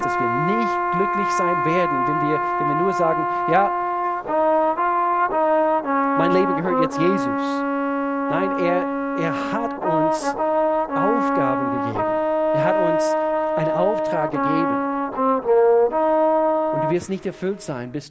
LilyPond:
\new Staff \with { instrumentName = "trombone" } { \time 4/4 \tempo 4 = 113 f'1~ | f'1 | dis'4 f'4 dis'4 cis'4~ | cis'8 c'8 cis'2.~ |
cis'2~ cis'8 dis'8. cis'16 dis'8~ | dis'8 cis'2 dis'4.~ | dis'2. cis'4~ | cis'8 c'8 ais4 dis'2 | }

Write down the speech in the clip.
dass wir nicht glücklich sein werden, wenn wir, wenn wir nur sagen, ja, mein Leben gehört jetzt Jesus. Nein, er, er hat uns Aufgaben gegeben. Er hat uns einen Auftrag gegeben. Und du wirst nicht erfüllt sein, bis